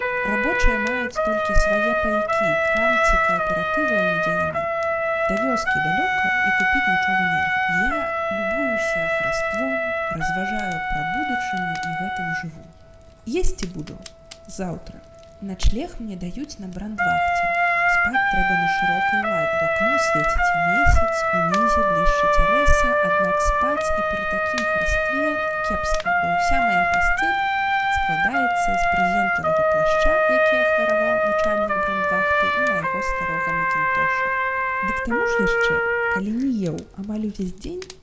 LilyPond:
\new Staff \with { instrumentName = "trumpet" } { \time 4/4 \tempo 4 = 53 b'4 dis''4 e''4 dis''4 | e''4 fis''2 e''4~ | e''4 fis''2 e''4~ | e''2. f''4 |
g''4 e''4 f''8 e''8 d''4~ | d''4 dis''2 f''4 | g''4 f''4 dis''2 | d''4 c''2 ais'4 | }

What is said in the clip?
Рабочыя маюць толькі свае пайкі, крамці кааператываў нідзе няма. Да вёскі далёка і купіць нічога нельга. Я любуюся хараством, разважаю пра будучыню і гэтым жыву. Есці буду заўтра. Начлег мне даюць на брандвахце. Спаць трэба на шырокай лаве. У акно свеціць месяц, унізе блішчыць арэса, аднак спаць і пры такім харастве кепска, бо ўся моя пасцель складаецца з прэзентавага плашча, які ахвараваў начальнік брандвахты і майго старога макінтоша. Дык таму ж яшчэ, калі не еў амаль увесь дзень,